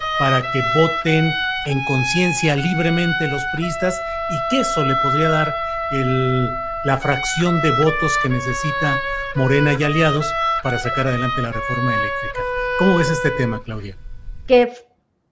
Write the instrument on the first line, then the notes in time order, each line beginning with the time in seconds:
oboe
0.00 D#5
0.42 E5
1.05 F#5
1.68 G#5
2.56 F#5
3.61 E5
7.00 F#5
7.44 E5
7.86 D5
8.29 C#5
9.35 B4
9.80 D#5
10.19 E5
10.64 F#5
10.83 E5
11.05 D#5
11.51 C#5
12.34 B4